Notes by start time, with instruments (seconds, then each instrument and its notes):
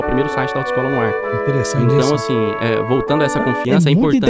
0.00 tuba D4, trombone F#4, horn A4, trumpet D5
0.30 tuba C#4
0.59 tuba B3, horn B4
0.93 tuba A3
1.20 tuba G#3, trombone E4
1.82 tuba A3, horn A4, trumpet C#5
3.06 tuba B3, trombone D4, trumpet D5
3.38 horn G#4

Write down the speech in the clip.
o primeiro site da autoescola no ar. Interessante Então, isso. assim, é, voltando a essa confiança, é é, muito importante.